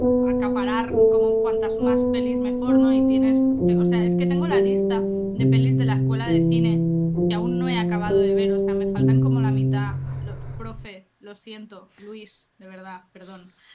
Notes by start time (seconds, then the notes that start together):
0.00 B3
0.92 A3
1.80 B3
2.67 C4
3.60 F3
4.49 G3
5.38 C3
6.25 E3
7.16 F3
8.08 G3
8.96 C3